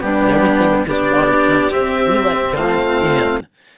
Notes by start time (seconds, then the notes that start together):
0.00 G3 B3 D4 G4
0.86 B3 D4 G4 D5
1.70 C4 E5
2.55 A3 F4 F5